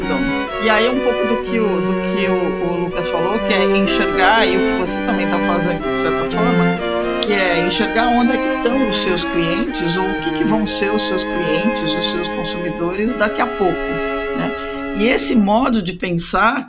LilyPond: <<
  \new Staff \with { instrumentName = "violin" } { \time 4/4 \tempo 4 = 124 fis''4 e''4 d''4 cis''4~ | cis''2 d''2 | e''4 fis''4 g''2 | e''4 f''4 d''8 dis''8 f''4 |
g''2 gis''2 | g''2 gis''2~ | gis''2. e''4~ | e''1 | }
  \new Staff \with { instrumentName = "violin" } { \time 4/4 ais'8 b'8 cis''4 b'4 ais'4~ | ais'2 b'2 | g'4 a'4 b'2 | g'4 a'4 f'4 ais'4~ |
ais'4 c''2 cis''4 | ais'2 c''2~ | c''2. gis'4~ | gis'1 | }
  \new Staff \with { instrumentName = "viola" } { \time 4/4 cis'4 fis'2.~ | fis'2. g'4 | e'8 d'8 c'4 d'2 | c'2 ais4. f'8 |
dis'2. e'4 | dis'1~ | dis'2. cis'4~ | cis'1 | }
  \new Staff \with { instrumentName = "cello" } { \time 4/4 fis8 gis8 ais4 b4 fis4~ | fis2 b4 g4 | c'8 b8 a4 g2 | c4 f4 ais8 c'8 d'4 |
dis'4 c'4 gis4 cis'4 | dis'4 dis4 gis2~ | gis2. cis'4~ | cis'1 | }
>>